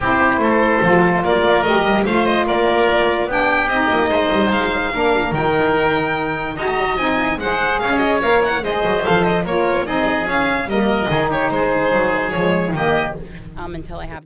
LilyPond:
<<
  \new Staff \with { instrumentName = "violin" } { \time 4/4 \tempo 4 = 146 c''2. d''4 | dis''4 f''8 dis''8 d''2 | g''4 dis''2 f''4~ | f''4 g''2. |
ais''4 gis''4 fis''4 f''8 dis''8 | f''8 fis''8 dis''4 f''8 dis''8 cis''4 | dis''4 f''4 dis''4. cis''8 | c''2 cis''4 dis''4 | }
  \new Staff \with { instrumentName = "oboe" } { \time 4/4 g'4 a'2 ais'4~ | ais'4 c''4 ais'2 | g'2 c''2 | ais'1 |
dis''2 c''4 cis''4~ | cis''4 c''2 ais'4 | gis'2 ais'4 gis'8 g'8 | gis'2. g'4 | }
  \new Staff \with { instrumentName = "saxophone" } { \time 4/4 e'2 f'2 | g'4 f'2. | d'4 dis'2. | d'4 dis'2. |
fis'4 dis'4 gis'2 | ais'4 gis'4 a'4 f'4 | dis'4 cis'4 ais4 dis'4~ | dis'2 gis4 ais4 | }
  \new Staff \with { instrumentName = "double bass" } { \time 4/4 c'4 a4 f4 ais4 | a8 g8 a4 ais2 | b4 c'8 ais8 gis8 g8 gis4 | ais4 dis2. |
dis'4 c'4 gis4 cis'4 | ais4 gis8 fis8 f4 ais4 | c'4 cis'4 g4 dis4 | gis4 fis4 f4 dis4 | }
>>